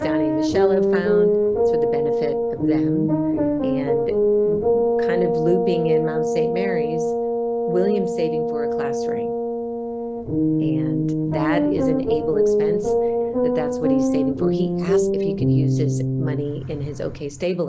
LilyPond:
\new Staff \with { instrumentName = "tuba" } { \time 4/4 \tempo 4 = 117 dis'4 g4 gis4 ais4~ | ais4 dis4 dis'8 d'8 c'8 ais8 | gis4 ais2.~ | ais1~ |
ais1 | dis2 dis'8 d'8 c'8 ais8 | gis4 ais4 b4 c'4 | f4 g4 c2 | }